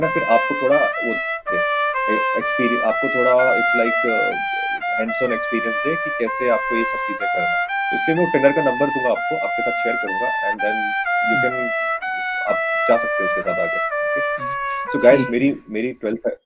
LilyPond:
\new Staff \with { instrumentName = "trumpet" } { \time 4/4 \tempo 4 = 125 c''4. d''8 e''4 d''4 | c''4 d''4 e''4 f''4 | e''8 f''8 g''4 f''8 e''8 d''4~ | d''4 c''2 f''4 |
g''4 a''2 f''4~ | f''4 a''4 g''4 f''4 | e''4 fis''4 e''4 d''4 | e''4 d''4 cis''4 b'4 | }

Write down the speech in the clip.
ना? फिर आपको थोड़ा वो दे। एक्सपीरियंस आपको थोड़ा it's like hands on experience दे कि कैसे आपको ये सब चीज़ें करना है। तो इसलिए मैं वो ट्रेनर का नंबर दूँगा आपको आपके साथ शेयर करूँगा एंड देन यू कैन आप जा सकते हैं उसके साथ आगे ओके सो गाइस मेरी मेरी ट्वेल्थ